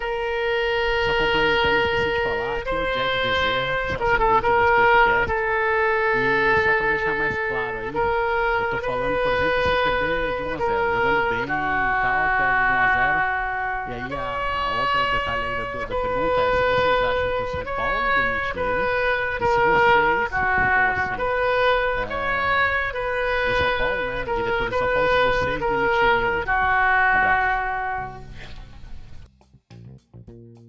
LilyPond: \new Staff \with { instrumentName = "oboe" } { \time 4/4 \tempo 4 = 68 ais'2. c''4~ | c''8 ais'16 a'16 ais'4 a'2~ | a'4 ais'4 b'2 | ais'4 fis'2. |
cis''2 b'2 | cis''4 b'4 ais'4 fis'4 | b'4 cis''4 b'4. ais'8 | b'4 ais'4 fis'2 | }